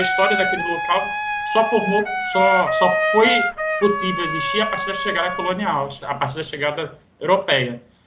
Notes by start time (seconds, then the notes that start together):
0.00 F#5
0.57 G#5
2.05 F#5
2.33 F5
2.66 D#5
3.22 F5
3.57 D#5
3.81 C#5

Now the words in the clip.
história daquele local só formou, só, só foi possível existir a partir da chegada colonial, a partir da chegada europeia.